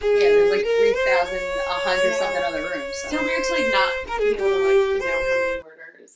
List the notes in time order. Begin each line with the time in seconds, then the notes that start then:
0.01 G#4
0.63 A#4
0.94 C5
1.24 C#5
3.11 C5
4.07 A#4
4.19 G#4
4.38 G4
5.00 C5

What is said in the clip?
Yeah, there's like three thousand, a hundred Yeah. something other rooms. So, So weird to like not be able to like know how many murders